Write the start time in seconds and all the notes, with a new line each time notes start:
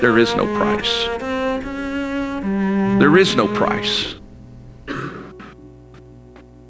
0.00 A#3
0.39 G#3
0.80 A#3
1.20 C4
1.64 C#4
2.42 G3
3.21 G#3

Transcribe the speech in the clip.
There is no price. There is no price.